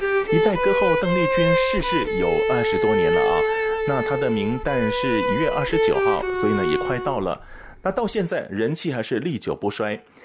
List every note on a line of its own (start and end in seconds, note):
0.00 0.26 G4
0.27 0.52 A4
0.54 1.02 B4
1.02 1.80 C5
1.82 2.05 B4
2.05 4.64 A4
4.66 5.69 B4
5.71 5.93 A4
5.93 6.19 G4
6.21 7.25 F#4